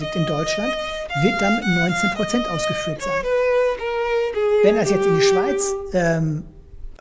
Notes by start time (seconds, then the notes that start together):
0.00 D#5
1.09 F5
1.61 F#5
1.88 F5
2.15 D#5
2.99 C#5
3.23 B4
3.78 A#4
4.34 G#4
4.84 G4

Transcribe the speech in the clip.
liegt in Deutschland, wird dann mit 19 Prozent ausgeführt sein. Wenn er es jetzt in die Schweiz ähm,